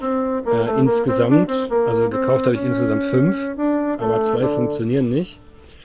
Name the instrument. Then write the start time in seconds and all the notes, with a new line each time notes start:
bassoon
0.00 C4
0.45 A#3
0.65 A3
0.85 A#3
1.07 C4
1.29 D4
1.46 C4
1.69 A#3
2.10 C4
2.52 C#4
3.56 D4
3.99 A3
4.38 D3